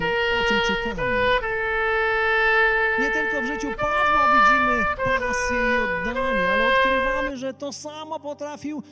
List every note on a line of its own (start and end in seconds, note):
0.00 0.94 A#4
0.97 1.41 B4
1.41 3.77 A4
3.78 4.96 D5
4.97 5.19 C5
5.19 6.14 B4
6.14 7.31 C5